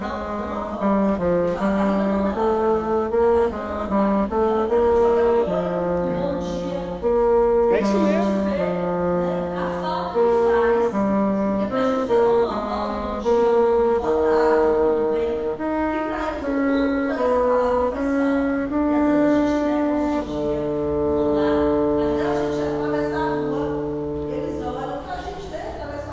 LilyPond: \new Staff \with { instrumentName = "bassoon" } { \time 4/4 \tempo 4 = 77 gis4 g8 f8 g4 a4 | ais8 gis8 g8 a8 ais4 f4~ | f4 ais4 g4 f4~ | f4 ais4 g4 c'8 ais8 |
gis4 ais4 dis2 | dis'4 cis'4 b4 cis'4 | d'2 d2~ | d1 | }